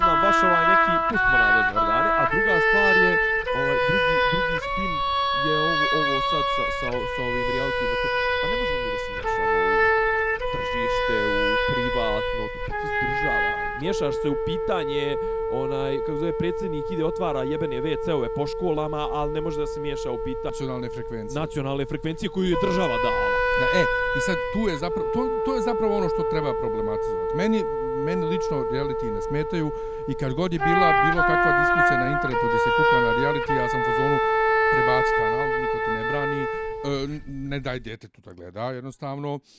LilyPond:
\new Staff \with { instrumentName = "oboe" } { \time 4/4 \tempo 4 = 52 e'4 fis'8 e'8 a'4 b'4 | cis''2 b'2 | a'4 b'2 gis'4 | a'1~ |
a'2.~ a'8 b'8~ | b'4. a'2~ a'8~ | a'2~ a'8 g'8 f'4 | ais'4 a'2. | }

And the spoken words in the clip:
znam, vaš ovaj neki, pustimo nadležne organe, a druga stvar je, ovaj, drugi, drugi spin je ovo, ovo sad sa, sa, sa ovim realitima, to, pa ne možemo mi da se miješamo u tržište, u privatno, tu, pa ti država. Miješaš se u pitanje, onaj, kako zove, predsjednik ide, otvara jebene WC-ove po školama, ali ne može da se miješa u pitanje Nacionalne frekvencije. nacionalne frekvencije koju je država dala. E, i sad tu je zapravo, to, to je zapravo ono što treba problematizovati. Meni, meni lično reality ne smetaju i kad god je bila bilo kakva diskusija na internetu gdje se kuka na reality, ja sam u fazonu prebaci kanal, niko ti ne brani, e, ne daj djetetu da gleda, jednostavno,